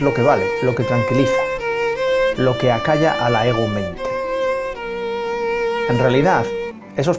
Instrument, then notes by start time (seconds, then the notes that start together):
violin
0.00 A#4
0.80 C5
1.59 A#4
1.95 C5
2.35 D5
3.97 C5
4.74 A#4